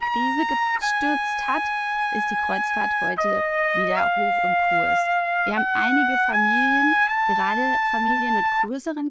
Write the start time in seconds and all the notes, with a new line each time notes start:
0.00 A#5
0.80 G#5
3.17 D#5
3.95 F5
5.56 F#5
6.32 G#5
7.08 A5